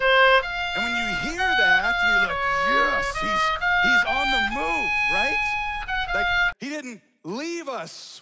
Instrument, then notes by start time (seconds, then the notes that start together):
oboe
0.00 C5
0.41 F5
1.37 F#5
1.82 F5
2.27 C#5
3.14 D#5
3.60 F5
4.05 G5
4.50 G#5
5.87 F#5
6.07 F5